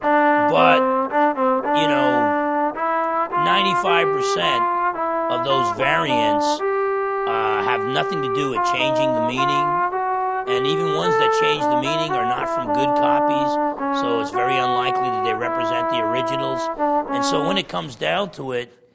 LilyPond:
\new Staff \with { instrumentName = "trombone" } { \time 4/4 \tempo 4 = 109 d'4 c'4 d'8 c'8 d'4~ | d'4 e'4 f'4 g'4 | f'4 e'4 f'8 e'8 d'4 | g'2.~ g'8 f'8 |
dis'4 f'4 fis'4 g'4 | a'4 d'8 e'8 fis'8 e'8 d'4~ | d'4 cis'4 fis'2 | e'2~ e'8 d'8 cis'4 | }